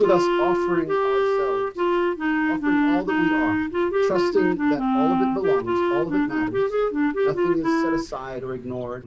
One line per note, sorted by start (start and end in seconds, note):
0.00 0.86 F4
0.86 1.72 G4
1.75 2.16 F4
2.16 2.59 D#4
2.59 3.02 D4
3.05 3.70 D#4
3.71 3.91 F4
3.91 4.12 G4
4.12 4.32 F4
4.32 4.54 D#4
4.55 4.76 D4
4.76 5.40 C4
5.40 5.62 G4
5.64 6.06 F4
6.06 6.27 D4
6.27 6.49 D#4
6.51 6.70 G4
6.70 6.91 G#4
6.91 7.13 D4
7.14 7.33 G4
7.33 7.55 F4
7.61 8.04 E4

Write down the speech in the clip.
with us offering ourselves, offering all that we are, trusting that all of it belongs, all of it matters. Nothing is set aside or ignored,